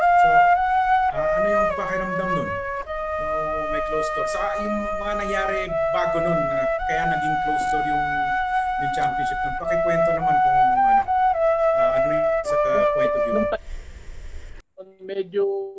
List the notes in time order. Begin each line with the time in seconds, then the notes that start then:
0.00 F5
0.55 F#5
1.13 D#5
1.70 C#5
2.85 D#5
5.67 E5
6.78 F#5
9.62 E5
10.19 F#5
10.75 G5
11.05 F#5
11.33 E5
12.44 D5